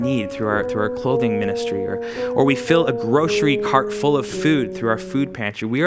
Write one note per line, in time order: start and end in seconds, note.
0.00 0.53 C#4
0.54 1.07 B3
1.07 2.14 A#3
2.16 2.66 B3
2.66 3.20 A#3
3.22 4.30 G#3
4.31 5.35 F#3